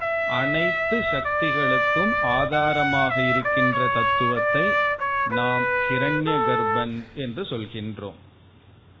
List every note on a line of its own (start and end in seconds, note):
0.00 1.24 E5
1.24 2.49 D5
2.51 3.09 F#5
3.09 3.41 E5
3.43 3.72 D5
3.72 4.35 C#5
4.35 4.98 D5
4.99 5.30 C#5
5.30 6.24 B4
6.26 6.88 A4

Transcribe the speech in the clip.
அனைத்து சக்திகளுக்கும் ஆதாரமாக இருக்கின்ற தத்துவத்தை நாம் ஹிரண்ய கர்ப்பன் என்று சொல்கின்றோம்.